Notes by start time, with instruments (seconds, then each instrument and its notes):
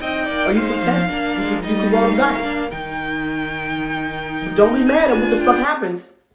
0.00 cello C4, viola D#4, violin D#5 G5
0.24 cello A#3, violin D5
0.53 cello G#3, violin C5 F5
0.82 cello F3
1.07 cello A#3, viola D4, violin A#4
1.37 cello G#3
1.62 cello G3, viola D#4, violin D#5
1.92 violin F5
2.17 cello A#3
2.42 viola D4
2.70 cello D#3, viola D#4, violin G5
4.61 cello D#4
4.85 violin G#5
5.11 cello D4, viola F4
5.39 violin G5